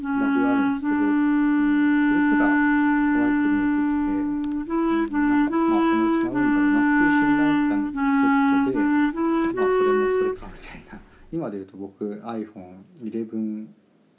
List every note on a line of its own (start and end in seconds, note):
0.00 0.80 C#4
0.80 4.65 D4
4.66 5.06 E4
5.09 5.49 D4
5.49 6.30 E4
6.30 7.92 D4
7.92 8.71 C#4
8.71 9.12 D4
9.13 9.53 E4
9.53 10.34 F#4